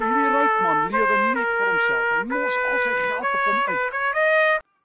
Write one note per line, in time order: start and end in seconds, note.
0.00 0.92 A4
0.92 1.34 C5
1.34 2.27 A#4
2.30 3.21 B4
3.21 3.67 C#5
3.67 3.90 B4
3.91 4.13 C#5
4.13 4.59 D#5